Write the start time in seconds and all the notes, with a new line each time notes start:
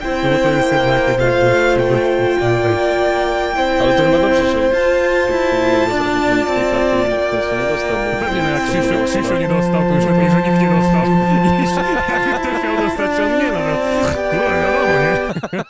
0.00 C4 E4 C5 G5
0.59 A#3
1.18 A3 F4 F5
1.78 G5
2.39 A#3 D5
3.53 C4 E4 C5
4.70 F4 A5
5.30 E4
5.89 D4 D5
6.47 C4
7.07 A#3 G5
8.26 C4 E4 C5
9.42 F3 F4 A5
11.78 F4
12.36 E4
12.96 D4 D5
13.54 C4
14.12 B3 G4 G5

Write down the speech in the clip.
no bo to jest jednak, jednak dość, dość mocne wejście. Ale to chyba dobrze, że w, w ogólnym rozrachunku nikt tej karty w końcu nie dostał, bo No pewnie, no jak Krzysio, osoba- Krzysio nie dostał, to już No lepiej, tak. że nikt nie dostał, niż jakby ktoś miał dostać, on nie, no to kur, wiadomo, nie?